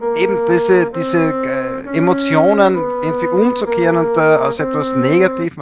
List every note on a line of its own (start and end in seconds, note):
0.00 0.91 A#3
0.91 1.82 C4
1.84 2.73 C#4
2.73 3.64 B3
3.65 4.56 A#3
4.57 5.46 C4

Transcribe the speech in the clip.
eben diese, diese äh, Emotionen irgendwie umzukehren und äh, aus etwas Negativem,